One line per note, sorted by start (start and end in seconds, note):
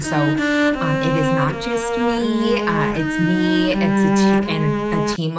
0.03 0.37 D#4
0.37 0.74 D4
0.74 1.48 C4
1.50 2.21 A#3
2.21 2.95 G#3
2.96 3.70 D#4
3.73 4.42 G3
4.42 5.16 G#3